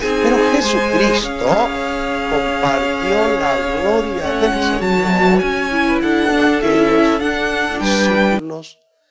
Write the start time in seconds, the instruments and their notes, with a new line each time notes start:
0.00 cello C4, viola D#4, violin G#4 G#5
0.60 cello G#3, viola G#4, violin C5
1.22 cello C#4, violin C#5 F5
4.22 cello A3, viola C#4, violin F#5
4.53 cello G#3
4.79 cello F#3, viola F#4, violin A5
5.39 cello C#4, violin G#5
5.71 viola E4
5.87 violin B4
6.02 cello D4, violin A4 F#5
6.30 viola D4
6.61 cello C#4, viola E4, violin E5
7.19 viola D4, cello D4, violin F#5
7.79 cello G3, violin B4 G5